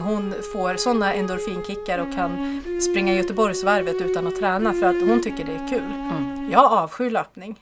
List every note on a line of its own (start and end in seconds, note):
0.00 1.95 G#4
1.95 2.61 C#4
2.65 3.31 F4
3.32 4.60 F#4
4.60 5.26 F4
5.26 6.58 C#4